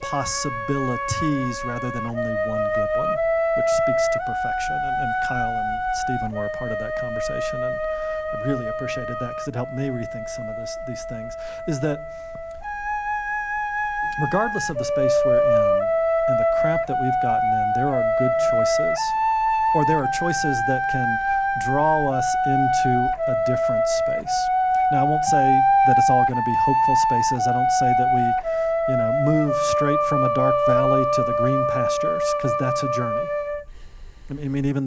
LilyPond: \new Staff \with { instrumentName = "flute" } { \time 4/4 \tempo 4 = 57 cis''2 dis''4 e''4 | fis''2 dis''2~ | dis''4 e''2. | gis''2 d''4 e''4 |
fis''4 e''4 a''4 g''4~ | g''4 fis''4 e''4 fis''4 | g''4 a''4 fis''4 e''4 | d''1 | }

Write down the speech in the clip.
possibilities rather than only one good one, which speaks to perfection. And, and Kyle and Stephen were a part of that conversation, and I really appreciated that because it helped me rethink some of this, these things. Is that regardless of the space we're in and the crap that we've gotten in, there are good choices. Or there are choices that can draw us into a different space. Now, I won't say that it's all going to be hopeful spaces. I don't say that we, you know, move straight from a dark valley to the green pastures, because that's a journey. I mean, even